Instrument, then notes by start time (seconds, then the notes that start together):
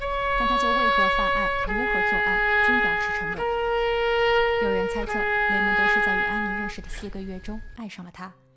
oboe
0.00 C#5
1.67 G#4
3.37 A#4
5.07 G#4